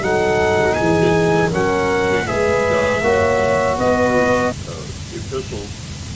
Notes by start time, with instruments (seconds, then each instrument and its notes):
0.00 tuba F#3, trombone D#4, horn A4, trumpet F#5
0.74 horn G#4, trumpet G#5
0.80 tuba E3
1.50 tuba F#3, trombone C#4, horn A#4, trumpet F#5
2.26 tuba G#3, trombone G#4, horn B4, trumpet E5
3.01 tuba A#3, trombone F#4, horn C#5
3.77 tuba B3, horn B4, trumpet D#5